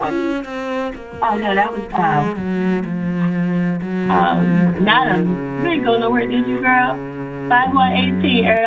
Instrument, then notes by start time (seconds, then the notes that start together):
cello
0.02 C#4
0.44 C4
0.95 A#3
1.92 G#3
2.35 F#3
2.85 F3
3.81 F#3
4.26 F3
4.79 D#3
5.25 C#3
5.71 B2
6.65 C#3
7.65 F#2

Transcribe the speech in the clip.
on me? Oh, no, that was, uh, um, Madam. You ain't go nowhere, did you, girl? 5118 Air